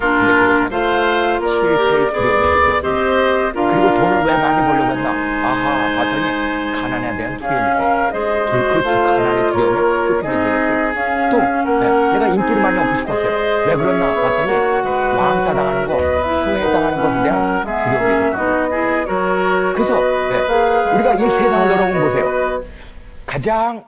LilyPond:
<<
  \new Staff \with { instrumentName = "flute" } { \time 4/4 \tempo 4 = 85 ais'4 f''4 d''2 | dis''4 f''4 g''4 gis''4~ | gis''2~ gis''8 f''4 dis''8~ | dis''8 f''8 dis''8 cis''4 dis''4 f''8~ |
f''8 fis''4 gis''4 dis''4 e''8~ | e''8 fis''4. e''8 dis''8 e''8 fis''8~ | fis''4 e''4 dis''4 cis''4 | dis''4 f''4 fis''4 dis''4 | }
  \new Staff \with { instrumentName = "oboe" } { \time 4/4 f'4 c''4 ais'4 d''4 | c''4 ais'2 c''4~ | c''2~ c''8 gis'8 ais'8 c''8~ | c''4. ais'4 gis'4.~ |
gis'8 ais'4 gis'4 c''4 cis''8~ | cis''4 b'4 ais'8 b'4.~ | b'8 ais'8 gis'4 fis'8 gis'8 ais'4 | b'2 cis''4. b'8 | }
  \new Staff \with { instrumentName = "clarinet" } { \time 4/4 d'4 f'4. g'8 gis'4 | g'4 f'4 dis'2~ | dis'2~ dis'8 cis'4 gis'8 | fis'8 f'2 dis'4 cis'8 |
c'16 cis'4~ cis'16 dis'4 gis'4.~ | gis'8 fis'2~ fis'8 e'8 dis'8 | cis'4 b8 cis'8 dis'8 e'8 fis'4~ | fis'4 gis'4 fis'2 | }
  \new Staff \with { instrumentName = "bassoon" } { \time 4/4 ais4 a4 ais4 b4 | c'4 d'4 dis'4 gis4~ | gis2~ gis8 cis'4 gis8~ | gis8 a4 ais4 c'4 cis'8~ |
cis'8 ais4 c'4 gis4 cis'8 | b8 ais8 gis8 fis4 b4 dis8 | e8 fis8 gis8 ais8 b4 fis4 | b4 ais8 gis8 ais8 fis8 b4 | }
>>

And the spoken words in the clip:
근데 그것이 아니었어요. 실패의 두려움에 쫓겼습니다. 그리고 돈을 왜 많이 벌려고 했나? 아하, 봤더니 가난에 대한 두려움이 있었어. 두, 그 두, 가난의 두려움에 쫓긴 인생이었어요. 또, 예, 내가 인기를 많이 얻고 싶었어요. 왜 그렇나? 봤더니 왕따 당하는 거, 소외 당하는 것에 대한 두려움이 있었던 거예요. 예. 그래서, 예, 우리가 이 세상을 여러분 보세요. 가장